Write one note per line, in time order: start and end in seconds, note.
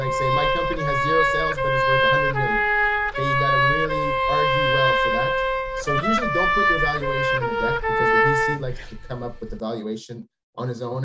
0.00 0.76 C5
0.76 1.54 C#5
1.56 2.34 C5
2.34 3.12 G#4
3.14 3.88 C#5
3.88 5.83 C5
5.86 6.02 D5
6.02 6.21 E5
6.21 6.99 D5
7.01 7.40 C5
7.40 7.79 A#4
7.82 8.60 A4